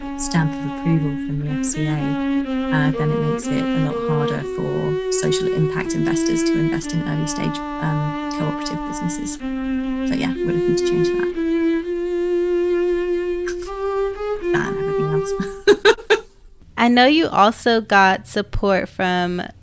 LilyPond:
\new Staff \with { instrumentName = "viola" } { \time 4/4 \tempo 4 = 123 cis'2. c'8 dis'8 | cis'4 c'4 ais4 c'4 | ais4 fis'2. | e'2 d'2~ |
d'2.~ d'16 c'8.~ | c'4~ c'16 f'2 e'8.~ | e'16 f'2.~ f'8. | g'4 gis'8 f'8 g'2 | }